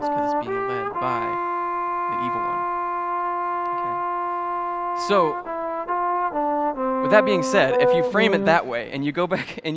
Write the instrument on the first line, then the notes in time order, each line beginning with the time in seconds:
trombone
0.00 D4
0.46 G4
0.94 F4
5.44 E4
5.87 F4
6.32 D4
6.74 C4
7.68 B3
8.11 G3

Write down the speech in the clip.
is because it's being led by the evil one. Okay. So, with that being said, if you frame it that way and you go back and